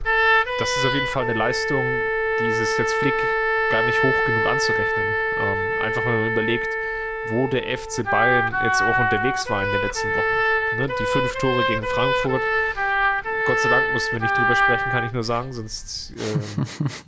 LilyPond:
\new Staff \with { instrumentName = "oboe" } { \time 4/4 \tempo 4 = 127 a'4 b'4. a'4.~ | a'1~ | a'1~ | a'1~ |
a'4 g'4 fis'2 | b'4 a'2 b'4 | c''4 b'4 a'4 g'4 | a'2 g'2 | }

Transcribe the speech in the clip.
das ist auf jeden Fall eine Leistung, dieses jetzt Flick gar nicht hoch genug anzurechnen. Ähm, einfach wenn man überlegt, wo der FC Bayern jetzt auch unterwegs war in den letzten Wochen. Ne, die fünf Tore gegen Frankfurt. Gott sei Dank mussten wir nicht drüber sprechen, kann ich nur sagen, sonst äh,